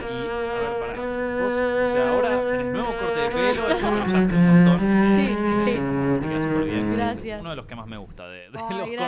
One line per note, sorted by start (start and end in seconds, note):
0.00 0.95 A#3
0.95 2.84 B3
2.84 3.31 A#3
3.31 3.55 B3
3.56 3.80 A#3
3.81 4.05 G#3
4.05 4.29 F#3
4.31 4.78 F3
4.78 5.26 G3
5.26 5.74 G#3
5.74 6.21 C#3
6.21 6.68 D#3
6.68 7.16 G#2